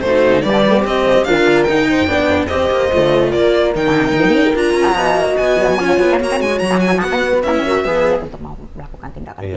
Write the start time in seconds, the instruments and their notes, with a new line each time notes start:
0.00 cello A3, viola D#4, horn F#4, violin C5
0.41 cello G3, viola G4, horn B4, violin D5
0.84 cello C4, horn C5, violin D#5
1.24 cello D4, viola F4, horn A#4, violin F5
1.63 viola D#4, cello D#4, violin G5
1.89 horn C5
2.06 cello B3, viola D4, horn D5
2.47 cello C4, viola G4, horn C5, violin D#5
2.70 cello A#3
2.92 cello A3, viola F4
3.30 cello A#3, horn A#4, violin D5
3.74 cello D#3, viola D#4, violin G5
4.12 cello D#4
4.54 cello D4, viola F4, violin A#5
4.73 cello C#4
4.95 cello B3, viola F#4, horn D#5
5.14 cello A#3
5.36 cello B3, violin G#5
5.79 cello C#4, viola F4, horn C#5
5.98 cello B3
6.20 cello A#3, viola F#4, violin A#5
6.40 cello G#3, violin G#5
6.58 cello F#3, violin A#5
6.79 violin G#5
7.00 cello B3, horn B4, violin F#5
7.42 cello C#4, viola E4, violin E5
7.65 viola F#4, horn A#4
7.84 cello B3, viola G#4, horn B4